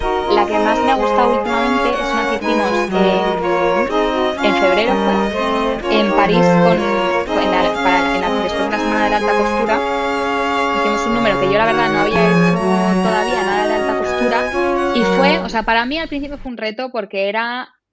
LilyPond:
<<
  \new Staff \with { instrumentName = "violin" } { \time 4/4 \tempo 4 = 124 dis''2. f''4 | fis''4 gis''4 dis''4 cis''4 | dis''4 f''4 dis''2 | cis''4 c''4 cis''4 dis''4 |
f''4 dis''4 gis''2 | f''1 | fis''4 gis''4 ais''2~ | ais''4 gis''4. fis''4. | }
  \new Staff \with { instrumentName = "saxophone" } { \time 4/4 ais'4 gis'8 ais'8 c''4 cis''4~ | cis''4 b'4 ais'2 | gis'8 fis'8 f'4 ais'4 c''4 | f'8 g'8 a'4 ais'4 gis'4~ |
gis'2. c''4 | cis''1~ | cis''1 | dis''2 cis''2 | }
  \new Staff \with { instrumentName = "saxophone" } { \time 4/4 fis'8 f'8 dis'4 gis'2 | cis'4 dis'8 f'8 fis'4 f'4 | dis'4 cis'2 c'4 | cis'8 dis'8 f'2 dis'4 |
cis'4 c'8 cis'8 dis'4 gis'4~ | gis'1 | fis'4 gis'4 fis'2~ | fis'2 f'4 ais'4 | }
  \new Staff \with { instrumentName = "cello" } { \time 4/4 dis'8 cis'8 c'4 gis4 cis'4 | ais4 gis4 fis8 gis8 ais4 | c'4 cis'4 g4 a4 | ais4 f4 ais4 c'4 |
cis'4 gis8 ais8 c'4 gis4 | cis'2. cis4 | dis4 f4 fis4 fis'8 f'8 | dis'8 cis'8 b4 cis'4 fis4 | }
>>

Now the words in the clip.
la que más me ha gustado últimamente es una que hicimos en, en febrero, fue, en París, con, para, después de la Semana de la Alta Costura. Hicimos un número que yo, la verdad, no había hecho todavía nada de alta costura y fue, o sea, para mí al principio fue un reto porque era,